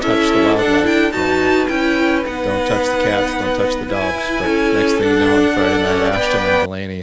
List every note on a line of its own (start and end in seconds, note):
0.00 0.57 C#4
0.00 0.58 E4
0.00 1.13 A4
0.00 0.56 E5
0.57 1.11 D4
0.57 0.83 D4
0.57 0.85 F#5
0.83 1.10 E4
0.83 1.12 G5
1.11 1.67 D#4
1.11 1.68 F#4
1.11 4.42 B4
1.11 1.67 A5
1.67 2.25 C#4
1.67 2.23 E4
1.67 2.23 G5
2.25 3.89 B3
2.25 3.88 D#4
2.25 3.93 F#5
3.88 4.99 E4
3.88 4.44 E4
3.88 5.02 G#5
4.42 5.01 C#4
4.42 5.54 A4
5.02 5.56 D4
5.02 5.86 D4
5.02 6.11 F#5
5.56 6.12 A4
5.56 6.66 D5
5.86 6.13 C#4
6.11 6.66 B3
6.11 6.66 B4
6.11 6.66 G5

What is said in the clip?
touch the wildlife down there. Don't touch the cats, don't touch the dogs. But next thing you know, on Friday night, Ashton and Delaney